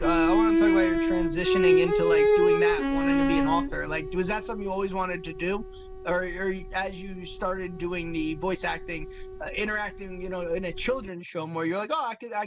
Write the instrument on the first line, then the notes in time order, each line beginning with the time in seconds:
viola
0.02 E4
1.41 F#4
1.86 G#4
2.78 C#4
3.68 F#4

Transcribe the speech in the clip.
Uh, I want to talk about your transitioning into like doing that, wanting to be an author. Like, was that something you always wanted to do, or, or as you started doing the voice acting, uh, interacting, you know, in a children's show more, you're like, oh, I could, I